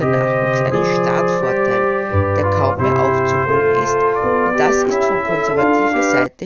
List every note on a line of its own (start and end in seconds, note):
0.00 0.70 C3
0.00 0.70 G4
0.00 2.09 C5
0.00 0.70 D#5
0.70 1.40 F3
0.70 1.40 G#4
0.70 2.78 D5
1.40 2.10 G3
1.40 2.42 G4
2.09 2.78 G2
2.09 2.77 B4
2.42 2.77 F4
2.77 3.45 C3
2.77 3.48 E4
2.77 3.47 G4
2.77 4.15 C5
3.45 4.15 A3
3.45 4.53 F4
3.45 4.53 A4
4.15 4.84 D5
4.22 4.88 B3
4.53 4.88 G4
4.53 5.23 G4
4.88 5.58 C#4
4.88 5.57 E4
4.88 5.57 E5
5.24 5.94 A4
5.57 6.26 D4
5.57 5.92 F4
5.57 6.26 F5
5.93 6.26 G4
5.93 6.26 B4